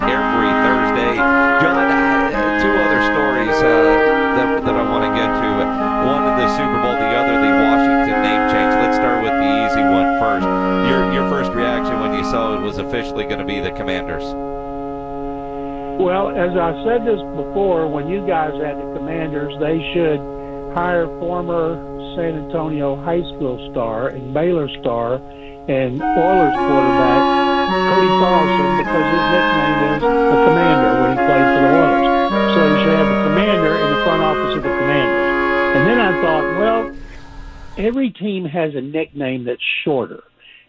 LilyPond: <<
  \new Staff \with { instrumentName = "flute" } { \time 4/4 \tempo 4 = 52 gis'4. ais'8 c''4 ais'4 | gis'4 dis''4 f''4 fis''4 | f''4 dis''2 f''4~ | f''1~ |
f''1~ | f''2~ f''8 fis''8 gis''4 | ais''4 gis''4 fis''4 f''4 | dis''2 cis''2 | }
  \new Staff \with { instrumentName = "oboe" } { \time 4/4 dis'4 f'8 g'8 gis'4 g'4 | dis'4 gis'2.~ | gis'4 ais'4 gis'2~ | gis'1~ |
gis'1~ | gis'2. cis''4~ | cis''4 c''4 ais'4 gis'8 cis''8~ | cis''4 c''4 gis'2 | }
  \new Staff \with { instrumentName = "clarinet" } { \time 4/4 c'4 cis'4 dis'4. cis'8 | c'2 cis'4 dis'4 | cis'2 c'4 cis'4~ | cis'1~ |
cis'1~ | cis'2~ cis'8 dis'8 f'4 | fis'8 f'8 dis'4 cis'8 dis'8 f'4 | ais'4 gis'8 fis'8 f'2 | }
  \new Staff \with { instrumentName = "bassoon" } { \time 4/4 gis4 cis4 gis4 dis4 | gis,4 gis4 cis'4 c'4 | cis'4 fis4 gis4 cis4~ | cis1~ |
cis1~ | cis2. cis'4 | fis4 gis4 ais8 c'8 cis'4 | g4 gis4 cis2 | }
>>